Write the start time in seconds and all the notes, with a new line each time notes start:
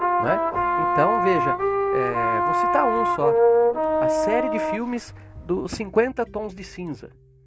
0.00 F4
0.26 E4
0.54 F4
1.58 G4
2.13 F4
3.20 A#3
3.74 D#4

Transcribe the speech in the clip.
Não é? Então, veja, é, vou citar um só: a série de filmes dos 50 Tons de Cinza.